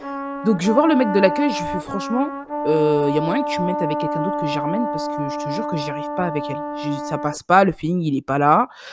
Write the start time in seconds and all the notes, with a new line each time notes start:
0.00 C#4
0.62 D4
1.86 C#4
2.47 D4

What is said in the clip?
Donc je vais voir le mec de l'accueil, je fais: «Franchement, heu, il y a moyen que tu me mettes avec quelqu'un d'autre que ramène parce que je te jure que j'y arrive pas avec elle. Ça passe pas, le feeling il est pas là